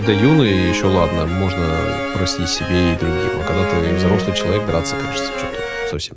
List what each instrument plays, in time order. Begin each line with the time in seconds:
0.00 cello A#3, viola C#4, violin A#4 G5
0.41 cello G#3, viola D#4, violin C5 G#5
0.82 viola G#4, violin D#5
1.27 cello C#4, violin C#5 F5
2.37 violin F#5
2.54 cello C4, violin D#5 G#5
2.96 cello A#3, viola F#4, violin C#5 F#5
3.40 cello G#3, viola G#4, violin F5
3.82 cello F#3, viola A#4, violin D#5
4.24 cello G#3, viola G#4, violin C5
4.67 cello C#3, violin C#5 F5
5.13 cello C#4
5.31 cello C4
5.52 cello A#3, viola A#4, violin F#5